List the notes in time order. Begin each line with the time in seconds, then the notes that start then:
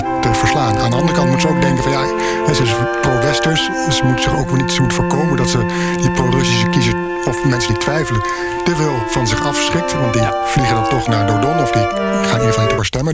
0.00 C3 E4 C5 G5
0.88 F3 F4 A5
1.36 E4
1.78 A3 F4
2.65 A#3 D5 G5
3.52 C4 E4 C5
4.41 F3 F4 A5
7.04 F4
7.97 C6
8.35 A5
8.82 E4
9.26 D4 D5
9.77 C4
10.16 A#3 G5
10.56 E4 C#5
11.04 D4 D5 F5
11.49 F4
11.90 G3 A#4 E5
12.36 A3 A4 C#5
12.62 G4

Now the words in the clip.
te verslaan. Aan de andere kant moet ze ook denken van ja, ze is pro-Westers. Ze moet zich ook niet ze moet voorkomen dat ze die pro-Russische kiezer of mensen die twijfelen, te veel van zich afschrikt. Want die Ja. vliegen dan toch naar Dodon of die gaan in ieder geval niet op haar stemmen.